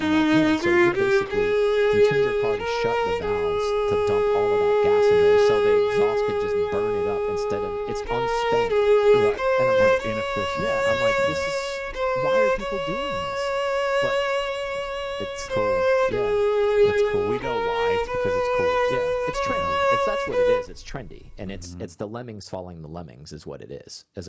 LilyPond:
\new Staff \with { instrumentName = "violin" } { \time 4/4 \tempo 4 = 93 dis'4 f'8 g'8 gis'2 | ais'4 gis'2.~ | gis'1~ | gis'8 ais'4 gis'4 c''4 cis''8~ |
cis''2~ cis''8 c''4 cis''8~ | cis''1 | c''4 gis'2 ais'4 | b'2 cis''4. b'8 | }